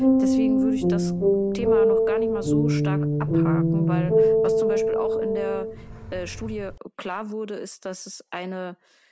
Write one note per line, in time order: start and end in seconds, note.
0.00 0.81 C4
0.81 1.20 F3
1.20 1.61 G3
1.61 2.44 A3
2.44 3.26 D3
3.30 4.08 E3
4.08 5.73 A3